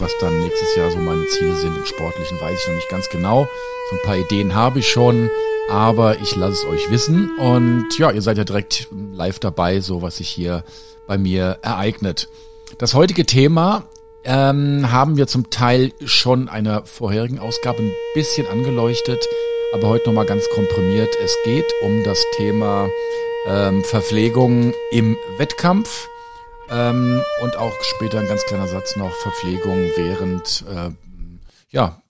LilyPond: \new Staff \with { instrumentName = "violin" } { \time 4/4 \tempo 4 = 63 ais'8 a'8 g'4 c''4. b'8~ | b'4 a'4. gis'4 e'8~ | e'8 a'2.~ a'8~ | a'1~ |
a'2~ a'16 ais'4.~ ais'16~ | ais'1~ | ais'1 | d''4 c''4. ais'8 a'4 | }